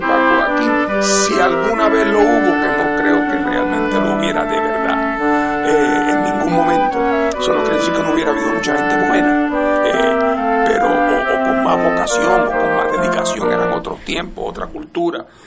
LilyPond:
<<
  \new Staff \with { instrumentName = "flute" } { \time 4/4 \tempo 4 = 139 c''4 d''2 e''4~ | e''4 fis''2.~ | fis''4 e''2. | fis''2. g''4 |
fis''8 e''8 d''2 cis''4 | fis''2 d''4 e''4 | f''2 e''4 dis''4 | d''4 c''2 ais'4 | }
  \new Staff \with { instrumentName = "oboe" } { \time 4/4 g'4. a'8 b'4 c''8 ais'8 | a'1 | b'2 a'2~ | a'2. b'4 |
cis''4 b'2 a'4~ | a'2 g'2 | a'4 g'2 a'4 | f'4 g'4 f'8 dis'8 d'4 | }
  \new Staff \with { instrumentName = "clarinet" } { \time 4/4 e'4 d'4 g'2 | e'4 d'2.~ | d'2. cis'4 | d'1 |
cis'4 fis'4 e'2 | d'2. c'4~ | c'4 d'4 c'2 | ais2 a4 f4 | }
  \new Staff \with { instrumentName = "bassoon" } { \time 4/4 c'4 b4 g4 c'4 | cis'4 d'4 d4 d'8 cis'8 | b8 a8 g4 a2 | d2 d'4 b4 |
ais4 b8 a8 gis4 a4 | d4 d'4 b4 ais4 | a4 b4 c'4 f4 | ais4 dis4 f4 ais,4 | }
>>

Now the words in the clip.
Paco, aquí, si alguna vez lo hubo, que no creo que realmente lo hubiera de verdad, eh, en ningún momento, eso no quiere decir que no hubiera habido mucha gente buena, eh, pero o, con más vocación o con más dedicación eran otros tiempos, otra cultura,